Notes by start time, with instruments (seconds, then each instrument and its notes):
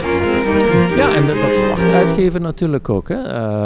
0.00 cello A#3, viola C#4, violin F4 A#4
0.23 cello G#3, viola C4
0.45 cello G3, viola A#3, violin D#4
0.68 cello F3, violin F4
0.89 cello D#3, viola D#4, violin G4
1.30 cello G#3, violin G#4 C5
1.55 cello G3
1.75 cello F3, viola C#4, violin G4 A#4
2.01 cello E3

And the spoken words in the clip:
Maar dat is net omgekeerd. Ja, en dat, verwacht de uitgever natuurlijk ook. Hè.